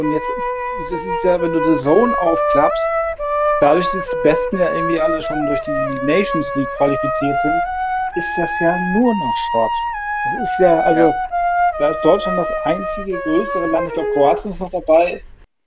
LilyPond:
\new Staff \with { instrumentName = "flute" } { \time 4/4 \tempo 4 = 133 b'2 ais'4 b'4 | cis''4 d''4 e''4 d''4 | cis''4 b'4 cis''4 dis''8 e''16 fis''16 | e''8 dis''8 cis''2 dis''4 |
f''4 fis''4 gis''2 | ais''2 gis''4 fis''4~ | fis''4 f''4 dis''2~ | dis''4 cis''4. c''16 ais'16 gis'4 | }